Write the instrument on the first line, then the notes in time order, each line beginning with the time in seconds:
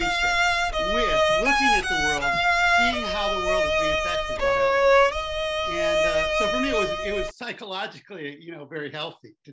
violin
0.00 F5
0.72 D#5
1.45 G#5
1.83 F#5
2.21 F5
2.92 D#5
4.39 C#5
5.11 D#5